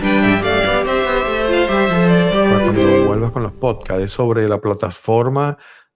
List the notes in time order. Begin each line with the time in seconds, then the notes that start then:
0.00 G3 D4 B4 G5
0.22 E5
0.40 A3 G4 D5 F5
0.66 B3
0.85 C4 C5 E5
1.04 B3
1.25 A3
1.47 F4 F5
1.68 G3 G4 E5
1.89 F3 A4
2.08 D5
2.31 G3 G4
2.56 B4
2.63 F4
2.72 C3 E4 G4 C5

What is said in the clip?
eh, para cuando vuelvas con los podcasts, sobre la plataforma